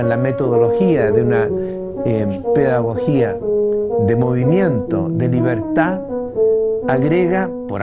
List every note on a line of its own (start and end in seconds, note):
0.00 0.49 C#4
0.51 0.97 A#3
0.97 1.09 G#3
1.09 1.22 A3
1.22 1.46 G#3
1.48 1.95 F#3
1.95 2.43 C#4
2.43 2.92 A#3
2.94 3.16 B3
3.16 3.40 A#3
3.41 3.89 G#3
3.89 4.38 A#3
4.40 4.87 B3
4.87 5.35 E3
5.36 5.60 E4
5.60 5.84 D#4
5.84 6.08 C#4
6.08 6.33 B3
6.35 6.82 A3
6.82 7.79 B3